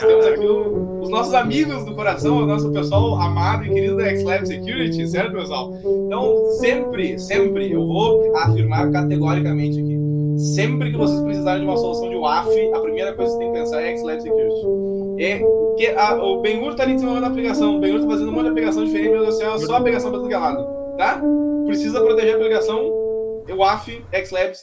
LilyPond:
\new Staff \with { instrumentName = "tuba" } { \time 4/4 \tempo 4 = 82 a8 gis8 fis4 cis4 d4 | g,4 g4 fis8 e8 fis4 | g8 a8 b8 fis8 g8 e8 a8 a,8 | d2. d'4 |
ais4 a4 ais4. a8 | g4 a4 ais4 c'4 | d'4 dis'4 a4 b4 | cis'4 d'4 a2 | }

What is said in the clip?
Caraca. temos aqui o, os nossos amigos do coração, o nosso pessoal amado e querido da XLab Security, certo, pessoal? Então, sempre, sempre, eu vou afirmar categoricamente aqui. Sempre que vocês precisarem de uma solução de WAF, a primeira coisa que você tem que pensar é XLab Security. É que a, o Benhur tá ali desenvolvendo a aplicação. O Benhur tá fazendo um monte de aplicação diferente, meu Deus do céu, só aplicação para tudo que é lado. Tá? Precisa proteger a aplicação. O AF, Xlabs